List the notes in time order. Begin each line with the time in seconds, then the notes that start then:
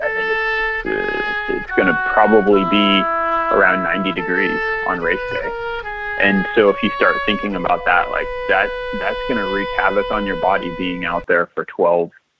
0.02 A4
0.84 G#4
1.68 F#4
2.51 E4
4.16 A4
5.00 B4
5.42 A#4
5.83 G#4
6.66 C#5
7.51 B4